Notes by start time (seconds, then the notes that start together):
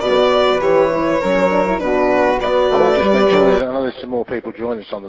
0.00 B2 F#4 B4 D5
0.60 E3 G4 C#5
0.91 E4
1.20 F#3 C#4 A#4
1.50 D4
1.66 E4
1.78 B2 D4 F#4 B4
2.40 B3 F#4 B4 D5
2.69 A3
3.00 G3 G4
3.30 F#3